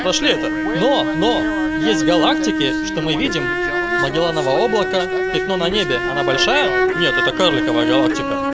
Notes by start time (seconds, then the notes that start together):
0.00 D#4
3.27 F4
4.09 F#4
5.73 F4
6.49 F#4
6.92 F4
7.30 D#4
8.12 C#4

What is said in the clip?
прошли это? Но, но, есть галактики, что мы видим. Магелланово облако, пятно на небе. Она большая? Нет, это карликовая галактика.